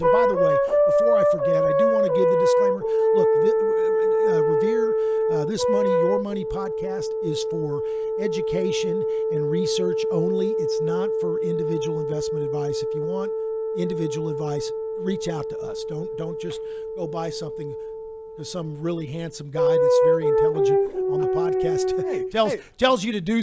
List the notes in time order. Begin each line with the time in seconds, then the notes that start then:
0.01 B4
0.33 C#5
0.69 D5
1.38 C#5
2.08 B4
2.80 A4
5.56 B4
6.29 A4
19.54 B4
20.21 A4
20.55 G4
20.93 F#4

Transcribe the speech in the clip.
And by the way, before I forget, I do want to give the disclaimer. Look, the, uh, Revere, uh, this money, your money podcast is for education and research only. It's not for individual investment advice. If you want individual advice, reach out to us. Don't don't just go buy something because some really handsome guy that's very intelligent on the podcast Hey, tells hey. tells you to do